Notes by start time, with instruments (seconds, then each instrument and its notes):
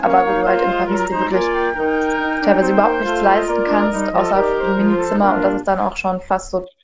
0.00 bassoon A#3, clarinet C#4, oboe C#5, flute F5
0.24 clarinet D#4
0.44 clarinet F4, oboe C5
0.66 bassoon G#3
0.86 bassoon F#3, oboe A#4, flute A#5
1.10 bassoon G#3, clarinet D#4, oboe C5
1.30 bassoon A#3, clarinet F4, oboe D5, flute G#5
1.54 flute G5
1.74 bassoon D#3, clarinet D#4, oboe A#4
2.18 bassoon D#4
2.40 bassoon D4
2.59 bassoon C4, oboe C5
2.83 bassoon A#3
3.02 bassoon A3, clarinet F4, flute F5
3.29 flute D#5
3.46 bassoon A#3, oboe A#4, flute D5
3.66 bassoon D4
3.90 bassoon G3, clarinet D#4, flute D#5
4.11 bassoon F3, clarinet F4, oboe A4
4.33 bassoon D#3, clarinet G4, oboe A#4, flute D5
4.58 flute C5
4.76 bassoon F3, clarinet F4
4.97 oboe A4
5.10 clarinet D#4
5.19 bassoon A#2, clarinet D4, oboe F4, flute A#4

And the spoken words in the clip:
aber wo du halt in Paris dir wirklich teilweise überhaupt nichts leisten kannst, außer ein Minizimmer und das ist dann auch schon fast so